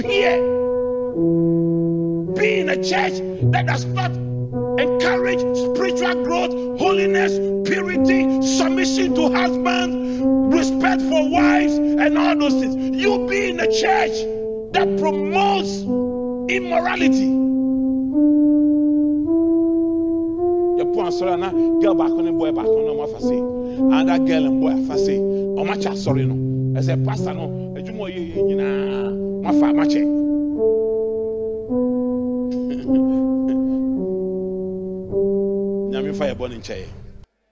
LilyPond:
\new Staff \with { instrumentName = "tuba" } { \time 4/4 \tempo 4 = 53 b4 e4 fis4 b,4 | b2 g4 c'4 | b4 c'4 d'4 c'8 b8 | a4 g4 b4 c'4 |
d'4 e'4 f'4 e'4 | a8 b8 c'4 g4 c4 | fis4 g4 d'4 a4 | b4 c'4 fis4 g4 | }